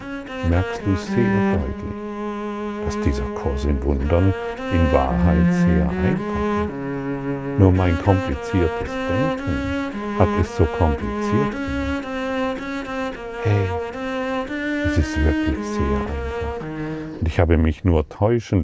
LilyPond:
\new Staff \with { instrumentName = "cello" } { \time 4/4 \tempo 4 = 112 cis'8 c'8 ais8 gis8 g4 gis4~ | gis2.~ gis8 ais8~ | ais8 c'4 f4. fis8 gis8~ | gis8 cis2 cis'8 c'8 ais8~ |
ais8 c'4 cis'4 gis4 ais8~ | ais8 gis4 cis'4 c'4 cis'8 | c'8 ais4. c'4 d'4 | dis'4 gis4 ais4 dis4 | }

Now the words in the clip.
merkst du sehr deutlich, dass dieser Kurs in Wundern in Wahrheit sehr einfach ist. Nur mein kompliziertes Denken hat es so kompliziert gemacht. Hey, es ist wirklich sehr einfach. Und ich habe mich nur täuschen